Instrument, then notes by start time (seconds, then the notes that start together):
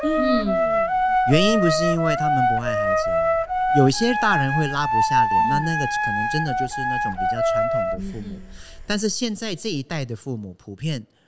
flute
0.00 D#5
0.45 E5
0.87 F#5
1.31 D#5
1.96 E5
2.17 F#5
2.62 D#5
3.02 E5
3.46 F#5
3.92 G#5
4.75 A5
5.62 G#5
6.45 F#5
6.70 G#5
7.15 F#5
7.35 E5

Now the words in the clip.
嗯原因不是因为他们不爱孩子啊，有一些大人会拉不下脸，那那个可能真的就是那种比较传统的父母。但是现在这一代的父母普遍